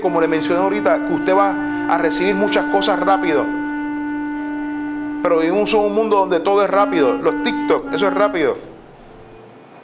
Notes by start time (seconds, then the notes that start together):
0.00 D4
6.67 C#4
7.23 D4
7.81 C#4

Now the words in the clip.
como le mencioné ahorita, que usted va a recibir muchas cosas rápido. Pero vivimos en un mundo donde todo es rápido. Los TikTok, eso es rápido.